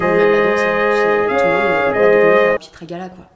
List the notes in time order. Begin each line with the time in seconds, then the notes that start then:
0.00 G#3 G#4 C5 D#5
1.27 C#4 C#5 F5
1.92 G#3 C5 D#5